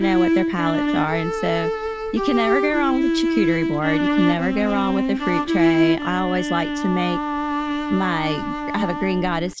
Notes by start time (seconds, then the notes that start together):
0.00 E4
0.57 D4
1.08 A4
2.16 G4
2.72 E4
3.82 D4
4.36 C4
5.19 D4
5.47 E4
5.98 D4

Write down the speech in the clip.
know what their palates are. And so you can never go wrong with a charcuterie board. You can never go wrong with a fruit tray. I always like to make my I have a green goddess